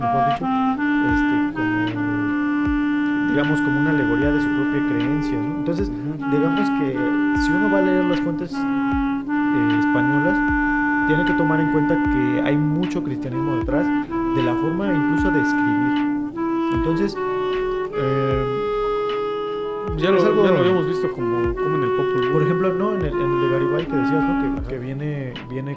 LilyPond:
\new Staff \with { instrumentName = "clarinet" } { \time 4/4 \tempo 4 = 78 ais8 c'8 d'4 dis'8 d'4.~ | d'1 | cis'4 d'2 cis'4 | d'1~ |
d'4~ d'16 e'8 d'8 e'4 d'8.~ | d'4~ d'16 e'4 fis'4 gis'8.~ | gis'2 fis'4. f'8 | fis'2 f'4 cis'4 | }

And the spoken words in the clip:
mejor dicho, este, como digamos como una alegoría de su propia creencia, Entonces, digamos que si uno va a leer las fuentes eh, españolas, tiene que tomar en cuenta que hay mucho cristianismo detrás de la forma incluso de escribir. Entonces, eh, ya lo, ya lo habíamos visto como, como en el Popol Por ejemplo, no, en el, en el de Garibay que decías, ¿no? Que, que, viene, viene